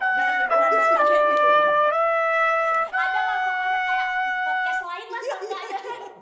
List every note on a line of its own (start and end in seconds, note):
0.00 0.48 F#5
0.49 0.97 E5
0.97 1.91 D5
1.91 2.88 E5
2.92 4.84 F#5